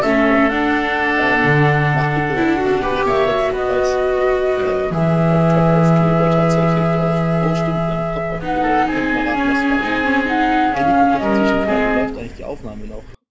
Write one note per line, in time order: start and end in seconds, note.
0.00 0.50 A3
0.00 0.50 C#4
0.00 2.79 A4
0.00 0.48 E5
0.49 1.43 D4
0.49 2.36 D4
0.49 3.05 F#5
1.44 2.36 D3
2.36 3.04 D4
2.36 2.56 E4
2.56 2.80 F#4
2.82 3.28 G4
2.82 3.05 B4
3.04 3.51 A#3
3.04 3.52 C#5
3.04 3.53 E5
3.29 4.92 F#4
3.52 4.90 B3
3.52 8.62 B4
3.52 4.92 D#5
4.90 8.39 E3
4.90 8.41 G#4
4.90 8.41 E5
8.40 8.86 B3
8.40 9.34 D#4
8.40 8.86 F#5
8.62 8.85 A4
8.86 9.33 C4
8.86 11.19 G#4
8.86 10.26 G#5
9.33 9.79 C#4
9.33 9.81 C#4
9.81 10.72 C4
9.81 10.04 D#4
10.04 10.25 C#4
10.25 10.72 D#4
10.25 10.73 F#5
10.72 11.18 C#4
10.72 11.65 C#4
10.72 11.17 F5
11.17 11.66 G3
11.17 11.66 A#4
11.17 12.10 D#5
11.66 12.14 G#3
11.66 12.13 C4
11.66 12.13 G#4